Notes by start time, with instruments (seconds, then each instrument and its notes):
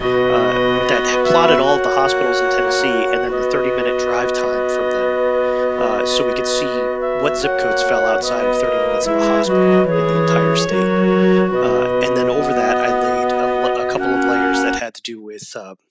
0.00 cello B2, clarinet F#4 D#5, horn B4
0.83 cello B3
1.23 clarinet E5
1.61 cello A#3, horn C#5, clarinet F#5
3.28 cello B3, horn B4, clarinet D#5
7.00 clarinet E5
7.41 cello A#3, horn C#5, clarinet F#5
8.20 cello B3, horn B4, clarinet D#5
8.61 cello A#3
9.03 cello G#3, clarinet E4 E5
9.45 cello F#3, clarinet F#4 D#5
9.84 cello E3, clarinet G#4 C#5
10.68 cello F#3, clarinet F#4, horn A#4
11.49 cello B2, horn B4, clarinet D#5
12.32 cello B3, clarinet B3, horn F#4
13.96 cello A#3, clarinet C#4 F#5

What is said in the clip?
Uh, that plotted all the hospitals in Tennessee and then the 30 minute drive time from them uh, so we could see what zip codes fell outside of 30 minutes of a hospital in the entire state. Uh, and then over that, I laid a couple of layers that had to do with uh,